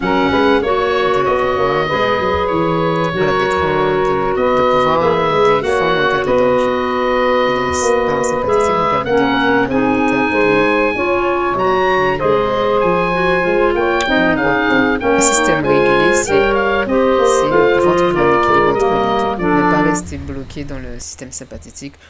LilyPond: <<
  \new Staff \with { instrumentName = "oboe" } { \time 4/4 \tempo 4 = 96 fis''4 cis''4 dis''2 | cis''2. dis''4 | e''4 fis''4 dis''2~ | dis''4. e''4 fis''4 gis''8~ |
gis''2~ gis''8 ais''4 dis''8~ | dis''8 gis''4. g''4 f''4 | g''4 gis''4 g''8 f''8 dis''4 | f''8 dis''8 d''4 dis''4 d''4 | }
  \new Staff \with { instrumentName = "saxophone" } { \time 4/4 ais'8 b'8 cis''2 b'4~ | b'4 ais'2 b'4~ | b'4 cis''4 b'2~ | b'2~ b'8 ais'4 gis'8~ |
gis'8 c''4 cis''2 c''8~ | c''2 cis''8 dis''8 gis'4 | cis''4 c''4 cis''4 c''4~ | c''4 ais'2 a'4 | }
  \new Staff \with { instrumentName = "clarinet" } { \time 4/4 cis'4 fis'2 gis'4~ | gis'4 fis'2. | gis'4 fis'2.~ | fis'4. gis'4 cis'4 dis'8~ |
dis'4. f'4 fis'4 gis'8~ | gis'4 fis'8 f'4 dis'4. | cis'8 dis'8 f'4 ais'4 g'4 | f'2 ais4 d'4 | }
  \new Staff \with { instrumentName = "tuba" } { \time 4/4 fis8 gis8 ais4 b8 ais8 gis8 fis8 | e4 fis2 b4 | ais8 gis8 ais4 b2~ | b8 ais4 gis4 ais4 c'8~ |
c'8 gis4 cis'4 fis4 gis8~ | gis8 f4 gis8 ais8 c'8 cis'8 c'8 | ais4 gis4 g4 c'8 ais8 | a8 f8 ais8 gis8 g4 f4 | }
>>